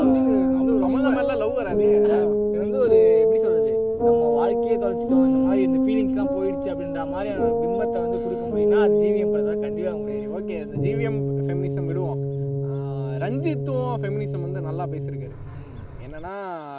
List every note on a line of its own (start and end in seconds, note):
0.00 1.12 C4
1.12 1.69 C#4
1.70 2.83 G#3
2.85 3.98 A3
3.99 5.07 A#3
5.07 6.21 C4
6.21 7.34 C#4
7.38 8.50 A#3
8.50 10.75 G#3
10.75 15.28 C#3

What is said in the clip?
அப்படின்னு வந்து ஒரு சம்மந்தம் எல்லாம் லவ் வராதே? இது வந்து ஒரு எப்படி சொல்றது? நம்ம வாழ்க்கையே தொலைச்சிட்டோம். இந்த மாதிரி இந்த ஃபீலிங்ஸ் எல்லாம் போயிடுச்சு அப்படின்ற மாதிரி எனக்கு பிம்பத்தை வந்து கொடுக்க முடியும்னா அது ஜிவிஎம் படத்தை கண்டிப்பா முடியும். ஓகே இந்த ஜிவிஎம் ஃபெமினிசம் விடுவோம். ரஞ்சித்தும் ஃபெமினிசம் வந்து நல்லா பேசியிருக்காரு. என்னன்னா